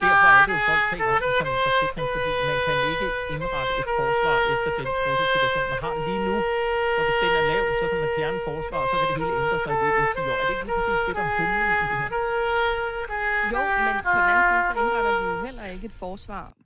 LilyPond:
\new Staff \with { instrumentName = "oboe" } { \time 4/4 \tempo 4 = 124 g'4 gis'4 a'8 b'8 c''4 | b'2. c''4 | ais'2 c''2 | ais'1~ |
ais'2 c''4 ais'4 | a'4 c''4 ais'4 gis'4~ | gis'4 ais'2 gis'4 | g'4 f'4. ais'4. | }